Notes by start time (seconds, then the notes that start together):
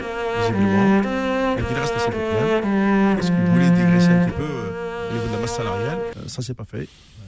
0.00 A#3
0.53 G3
1.04 C4
1.60 A#3
2.12 A3
2.62 G3
3.20 F3
4.30 A#3